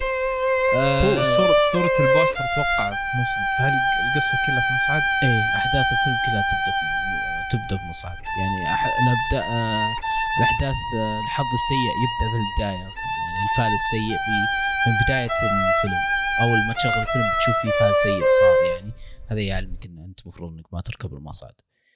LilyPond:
\new Staff \with { instrumentName = "violin" } { \time 4/4 \tempo 4 = 102 c''2 d''4 c''4 | f''4 g''2.~ | g''1~ | g''2 a''2 |
ais''4 a''4 ais''2~ | ais''2 a''2 | g''2 e''4 g''4~ | g''8 f''8 e''4 d''4 c''4 | }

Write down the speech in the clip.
آه، هو صورة صورة ال poster أتوقع في مصعد. فهل القصة كلها في مصعد؟ إيه أحداث الفيلم كلها تبدأ في تبدأ بمصعد يعني أح... الابدا آه... الأحداث آه... الحظ السيء يبدأ في البداية أصلا. يعني الفال السيء بي... من بداية الفيلم. اول ما تشغل الفيلم بتشوف فيه فال سيء صار. يعني هذا يعلمك إن أنت المفروض إنك ما تركب المصعد.